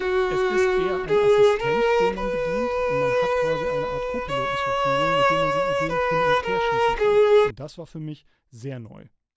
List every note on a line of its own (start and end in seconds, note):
0.00 1.07 F#4
1.08 1.59 G#4
1.59 2.13 A#4
2.16 4.28 B4
4.28 5.89 C#5
5.89 6.42 B4
6.43 6.96 A#4
6.98 7.50 G#4